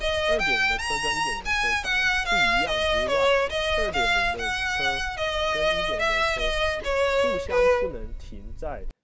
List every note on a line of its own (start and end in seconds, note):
0.00 0.39 D#5
0.39 0.78 G5
0.78 1.41 A#5
1.45 1.83 G#5
1.83 2.25 F#5
2.25 2.67 F5
2.67 3.07 D#5
3.07 3.49 C#5
3.49 3.91 D#5
3.93 4.35 F5
4.38 5.17 F#5
5.17 5.99 D#5
5.99 6.38 E5
6.38 6.80 D#5
6.84 7.46 C#5
7.49 7.91 B4